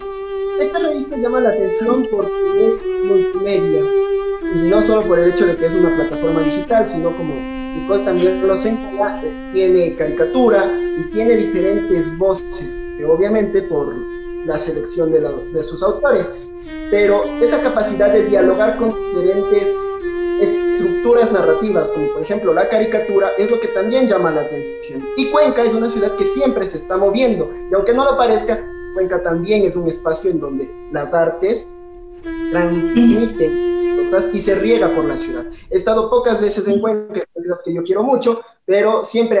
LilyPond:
\new Staff \with { instrumentName = "viola" } { \time 4/4 \tempo 4 = 54 g'4 a'4 g'8 fis'8 g'4 | e'8 f'8 e'8 d'8 c'2~ | c'4 f'4 e'4 f'4~ | f'2. dis'8 d'8 |
c'4 g'4 f'4 g'8 gis'8 | ais'2~ ais'8 gis'8 g'4 | f'1~ | f'4 e'4 f'4 e'4 | }